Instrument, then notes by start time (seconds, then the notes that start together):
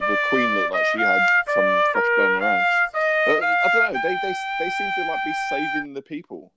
trumpet
0.00 D5
0.72 D#5
0.97 F5
1.47 D5
1.94 A#4
2.40 F5
2.93 D#5
3.40 F5
3.93 G5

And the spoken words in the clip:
The queen looked like she had some fresh blood on her hands. Uh, I don't know. They they they seem to like be saving the people.